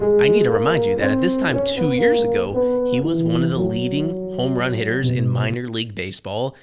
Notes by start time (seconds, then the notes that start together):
0.00 G#3
0.49 A#3
1.00 C4
1.53 C#4
1.76 B3
1.98 A#3
2.53 B3
3.03 E3
3.56 F#3
5.02 B2